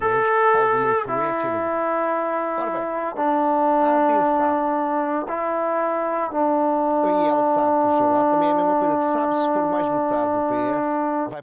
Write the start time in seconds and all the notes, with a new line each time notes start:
0.00 A4
1.08 E4
3.16 D4
5.28 E4
6.31 D4